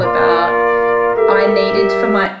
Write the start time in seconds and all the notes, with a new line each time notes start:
0.00 A#3 F4 A#4 D5
1.13 A3 G4 E5
1.72 G3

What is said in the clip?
about I needed for my